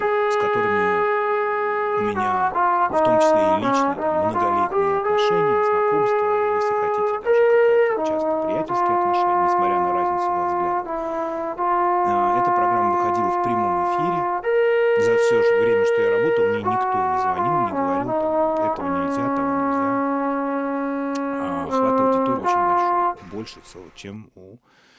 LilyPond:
\new Staff \with { instrumentName = "trombone" } { \time 4/4 \tempo 4 = 83 gis'2. fis'8 f'8 | dis'4 cis'8 dis'8 f'8 g'8 gis'4~ | gis'2 ais'4 dis'4 | f'2. e'4 |
f'1 | ais'2. fis'4 | f'8 cis'8 dis'4 cis'2~ | cis'2 c'4 f'4 | }